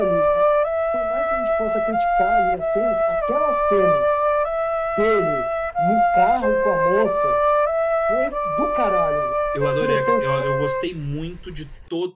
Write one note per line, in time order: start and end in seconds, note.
0.00 0.64 D5
0.64 1.91 E5
1.91 2.55 F5
2.59 3.21 E5
3.21 4.44 D5
4.44 5.72 E5
5.74 6.38 F5
6.41 7.04 C5
7.04 7.66 D5
7.66 8.29 E5
8.31 9.58 D5
9.59 10.87 C5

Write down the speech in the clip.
ali, né? Por mais que a gente possa criticar ali as cenas, aquela cena dele no carro com a moça foi do caralho. Eu adorei, Diretor- eu, eu gostei muito de todo,